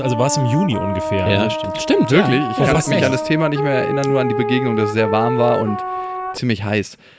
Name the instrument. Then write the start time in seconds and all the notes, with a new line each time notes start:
trombone
0.00 D4
0.73 D#4
2.15 F#4
2.84 D#4
3.55 G#4
4.96 A4
5.65 F#4